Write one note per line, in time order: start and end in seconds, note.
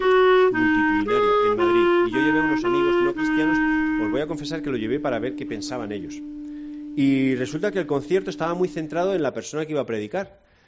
0.00 0.51 F#4
0.51 1.03 D#4
1.05 1.57 G#4
1.57 2.09 F4
2.10 2.61 D#4
2.61 3.13 F4
3.14 4.18 D#4
4.18 9.26 D4